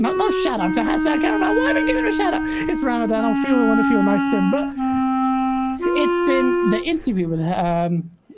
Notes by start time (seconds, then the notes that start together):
0.00 F#4
0.56 D#4
3.15 C#4
4.75 C4
5.79 F4